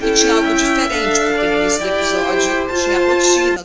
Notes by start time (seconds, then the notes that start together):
0.00 C#4 E4 A4 G5
0.44 E5
0.89 D4 A4 F5
1.37 D5
1.79 E4 G4 G5
2.22 C5
2.67 F4 A5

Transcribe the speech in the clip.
que tinha algo diferente, porque no início do episódio tinha a rotina